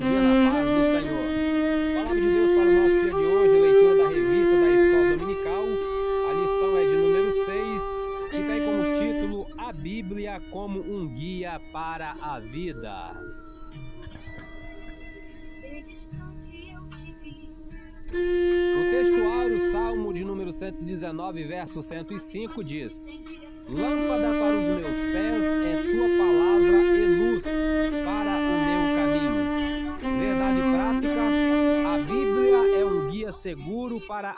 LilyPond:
\new Staff \with { instrumentName = "viola" } { \time 4/4 \tempo 4 = 58 c'8 d'8 dis'4 f'4 g'4 | f'4 g'2. | d'4 dis'2.~ | dis'1~ |
dis'4. f'2 dis'8~ | dis'2. d'4 | dis'4 f'4. dis'8 d'4~ | d'4 c'4 d'4 g'4 | }